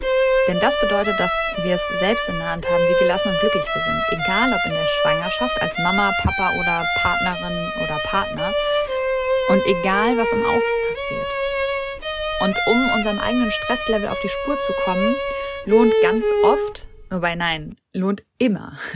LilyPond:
\new Staff \with { instrumentName = "violin" } { \time 4/4 \tempo 4 = 115 c''4 d''4 e''4 d''4~ | d''4 c''4 d''4 e''4 | f''4 d''4 dis''4 f''4 | g''4 f''4 dis''2 |
d''4 c''2 ais'4~ | ais'4 cis''2 dis''4 | f''4 dis''2 cis''4~ | cis''2 a'4 gis'4 | }